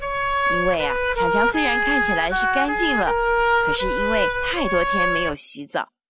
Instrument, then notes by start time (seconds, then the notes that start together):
oboe
0.00 C#5
0.78 B4
1.15 A#4
1.53 G#4
2.29 F#4
2.67 G#4
3.06 A#4
3.78 B4
4.55 C#5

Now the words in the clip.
因为啊，强强虽然看起来是干净了，可是因为太多天没有洗澡，